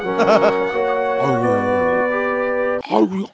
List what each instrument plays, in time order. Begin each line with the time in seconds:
0.00 tuba F#3, trombone C#4, horn A#4, trumpet F#5
0.72 tuba A#3, trombone F#4, horn C#5
1.41 tuba B3, horn B4, trumpet D5
2.10 trombone G4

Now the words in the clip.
아이고. 아이고.